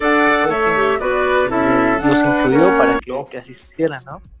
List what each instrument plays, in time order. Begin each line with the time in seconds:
0.00 bassoon D4, clarinet A4, oboe D5, flute F#5
0.48 bassoon A3, oboe C#5, flute E5
0.75 clarinet G4
0.99 bassoon B3, clarinet F#4, oboe B4, flute D5
1.47 bassoon C#4, clarinet E4, oboe A4, flute E5
1.98 clarinet D4, bassoon D4, flute F#5
2.23 oboe B4
2.50 bassoon A#3, clarinet C#4, oboe C#5